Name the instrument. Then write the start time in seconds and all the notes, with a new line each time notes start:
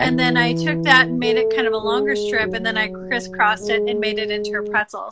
tuba
0.02 E3
1.20 A3
1.79 G#3
2.40 F#3
3.60 G#3